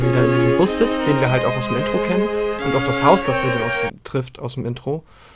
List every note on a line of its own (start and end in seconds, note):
0.00 0.63 C#4
0.00 0.65 F4
0.00 0.98 G#4
0.00 0.65 C#5
0.63 1.28 C4
0.63 1.30 D#4
0.63 2.59 D#5
0.98 1.30 A#4
1.28 2.59 G#3
1.28 3.25 G#4
1.28 2.61 C5
2.59 3.24 C#4
2.59 3.90 C#5
2.59 3.24 F5
3.25 3.58 C4
3.25 3.90 A#4
3.25 3.90 G5
3.60 3.90 A#3